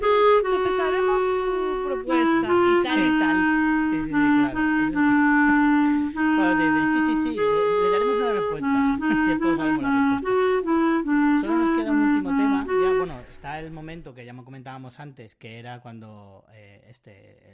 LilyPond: \new Staff \with { instrumentName = "clarinet" } { \time 4/4 \tempo 4 = 147 gis'4 fis'2.~ | fis'4 e'4 f'4 dis'4~ | dis'2 d'4 dis'4 | d'2. dis'4~ |
dis'2 gis'2~ | gis'4 cis'4 dis'4 e'8 dis'8 | cis'4 fis'4 e'4 d'4 | e'4 d'4 cis'4 fis'4 | }